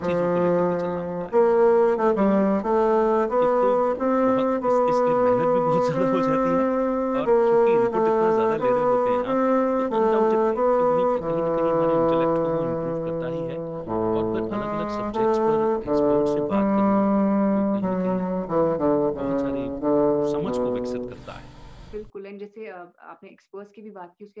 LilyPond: \new Staff \with { instrumentName = "bassoon" } { \time 4/4 \tempo 4 = 91 f2 ais4 a16 g8. | a4 b4 c'4 b4~ | b4 c'2 ais4 | a4 b4 c'4 a4 |
b4 e2.~ | e4 a,4 gis4 a4 | d4 g2 fis4 | e8 d8 cis4 d4 b,4 | }